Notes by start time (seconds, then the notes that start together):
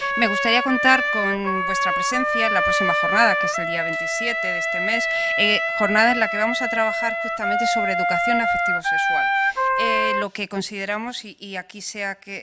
0.00 C#5
0.67 D5
1.44 C#5
2.12 D5
3.53 E5
7.41 F5
8.83 G5
9.56 C5